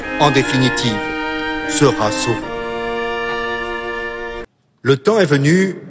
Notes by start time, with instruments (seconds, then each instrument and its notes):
0.00 double bass C4, cello D#4, oboe G#4 G#5
0.39 double bass D4, cello F4, oboe A#4
0.80 double bass D#4, cello D#4, oboe G5
1.63 double bass D4
2.03 double bass C4, oboe C5 A5
2.41 double bass A#3, cello F4, oboe D5 A#5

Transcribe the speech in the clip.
en définitive, sera sauvé? Le temps est venu